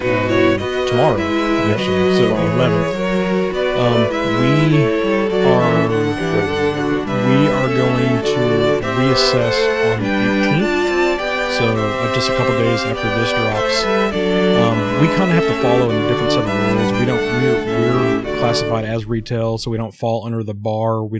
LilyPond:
<<
  \new Staff \with { instrumentName = "violin" } { \time 4/4 \tempo 4 = 102 b'8 cis''8 dis''4 e''4 dis''4 | cis''2 d''4 e''4 | cis''4 d''8 e''8 fis''2 | e''2 d''4 e''4 |
fis''4 g''4 a''4 g''4 | e''4. f''8 g''4 e''4 | d''4 e''2 d''4 | e''8 fis''16 g''16 fis''4 e''4 d''4 | }
  \new Staff \with { instrumentName = "violin" } { \time 4/4 fis'4 b'2.~ | b'4 ais'4 b'2 | a'2~ a'8 g'8 a'8 fis'8 | b'4 a'2 c''4~ |
c''4 b'4 d''2 | c''2 d''4 c''8 b'8 | a'4 b'4 a'8 g'8 fis'4 | b'4 a'4. g'8 fis'4 | }
  \new Staff \with { instrumentName = "viola" } { \time 4/4 dis'8 e'8 fis'4 e'4 fis'4 | gis'4 fis'2 e'4~ | e'4 fis'8 cis'8 d'2~ | d'4 cis'4 fis'4 g'4 |
a'4 d'4 f'4 g'4~ | g'2. a'4 | d'2 cis'4 d'4~ | d'2 cis'4 a4 | }
  \new Staff \with { instrumentName = "cello" } { \time 4/4 b,4 b8 ais8 gis4 fis4 | e4 fis4 b8 a8 gis4 | a8 g8 fis8 e8 d8 e8 d4 | g4 a4 d4 c'8 b8 |
a4 g4 d'8 c'8 b4 | c'2 b4 a8 g8 | fis4 gis4 a4 d4 | g4 a4 a,4 d4 | }
>>